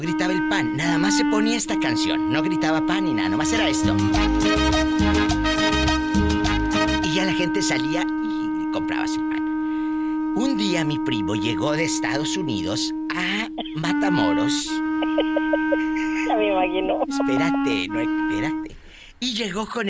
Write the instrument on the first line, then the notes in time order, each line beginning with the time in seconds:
clarinet
0.00 D#4
0.79 D4
1.63 D#4
13.82 D4
14.64 D#4
17.06 C#4
17.85 D#4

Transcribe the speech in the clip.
gritaba el pan, nada más se ponía esta canción, no gritaba pan ni nada, nomás era esto. Y ya la gente salía y comprabas el pan. Un día mi primo llegó de Estados Unidos a Matamoros. Ya me imagino. Espérate, no, espérate. Y llegó con